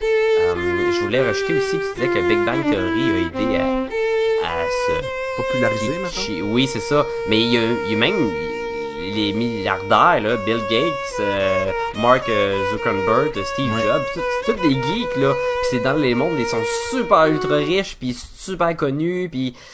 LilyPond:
\new Staff \with { instrumentName = "violin" } { \time 4/4 \tempo 4 = 108 a'4 f'4 g'4. f'8~ | f'8 e'16 d'16 e'4 c'4 a'4 | b'4 c''2 ais'4~ | ais'1~ |
ais'2~ ais'8 cis''4. | b'8 cis''8 ais'8 dis''8 cis''8 b'8 ais'4 | cis''4. b'8 cis''16 b'16 ais'8 b'4~ | b'4 ais'2 fis'4 | }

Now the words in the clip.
Euh, je voulais rajouter aussi, tu disais que Big Bang Theory a aidé à, à se Popularisé, Qui- maintenant. Oui, c'est ça. Mais il y a, il y a même les milliardaires, là, Bill Gates, euh, Mark euh, Zuckerberg, Steve Ouais. Jobs, c'est tous des geeks, là. Puis c'est dans les mondes, ils sont super ultra riches, puis super connus, puis